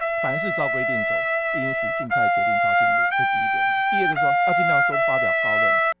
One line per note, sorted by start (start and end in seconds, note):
0.00 2.07 E5
2.10 3.11 F5
3.11 4.14 G5
4.15 4.92 F5
4.92 5.92 E5